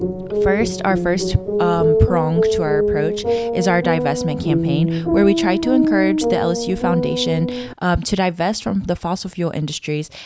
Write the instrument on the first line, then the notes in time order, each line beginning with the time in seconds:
tuba
0.00 F#3
0.30 G#3
0.60 F#3
0.88 F3
1.19 F#3
1.46 G#3
1.78 A3
2.07 B3
2.34 A3
2.64 G#3
3.24 A#3
3.82 B3
4.44 E3
5.05 E4
5.62 D#4
6.21 A#3
6.80 B3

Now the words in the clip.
First, our first um, prong to our approach is our divestment campaign, where we try to encourage the LSU Foundation um, to divest from the fossil fuel industries